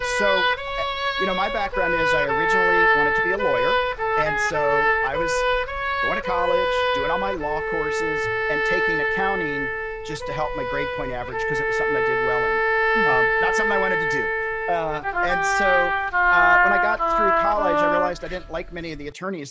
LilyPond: \new Staff \with { instrumentName = "oboe" } { \time 4/4 \tempo 4 = 106 b'4 cis''2 b'4 | a'2 b'4 a'8 gis'8 | a'4 b'4 cis''4 b'4~ | b'4 a'2.~ |
a'2 b'2 | a'1~ | a'2~ a'8 g'16 f'16 g'4~ | g'8 f'4. e'4 d'4 | }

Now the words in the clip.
So, uh, you know, my background is I originally wanted to be a lawyer. And so I was going to college, doing all my law courses, and taking accounting just to help my grade point average because it was something I did well in. Mm-hmm. Um, not something I wanted to do. Uh, and so uh, when I got through college, I realized I didn't like many of the attorneys